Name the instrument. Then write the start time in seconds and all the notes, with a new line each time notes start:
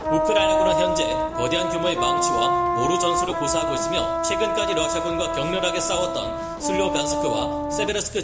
trombone
0.00 D#4
1.31 E4
1.95 F4
3.31 E4
6.60 D4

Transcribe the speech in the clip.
우크라이나군은 현재 거대한 규모의 망치와 모루 전술을 구사하고 있으며 최근까지 러시아군과 격렬하게 싸웠던 슬로반스크와 세베르스크